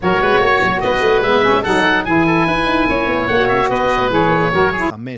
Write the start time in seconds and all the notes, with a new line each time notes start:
0.01 F#3 F#4 A#4 C#5
0.21 G#3 B4
0.39 A#3 C#5
0.61 F#3
0.80 B3 B4 D#5
1.01 A3
1.21 G#3 B3 E5
1.42 C#4
1.62 F#3 D#4 A4 F#5
2.04 E3 E4 G#4 G#5
2.26 A4
2.46 E4 B4
2.66 D#4
2.88 C#4 C#5
3.07 B3
3.27 A#3 F#4 F#5
3.48 E5
3.69 B3 B4 D#5
4.10 E3 G#4 C#5
4.52 F#3 F#4 A#4
4.72 E4 G#4